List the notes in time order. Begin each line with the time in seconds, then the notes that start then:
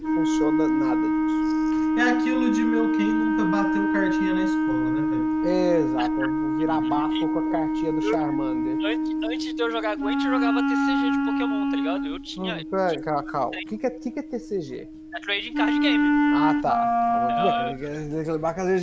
0.00 D#4
9.97 C#4
12.19 D#4
15.53 D4
16.64 A#3